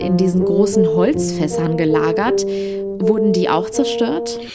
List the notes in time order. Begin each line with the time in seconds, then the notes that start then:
0.00 F3
0.39 G3
0.72 A3
1.14 F3
1.50 A#3
1.88 A3
2.26 G3
3.00 A3
3.73 A#3